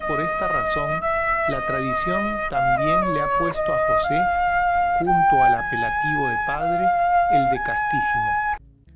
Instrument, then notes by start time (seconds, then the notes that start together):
flute
0.00 D#5
1.01 E5
1.50 D#5
2.52 F5
2.77 D#5
3.02 C#5
3.54 D#5
4.03 F5
5.06 G5
5.55 G#5
6.58 F5
7.54 G#5